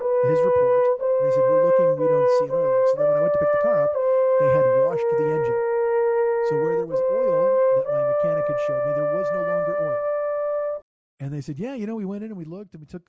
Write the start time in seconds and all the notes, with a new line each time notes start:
0.00 B4
0.99 C5
1.97 B4
2.49 C5
2.96 D5
3.94 C5
4.90 A#4
6.90 C5
7.85 D5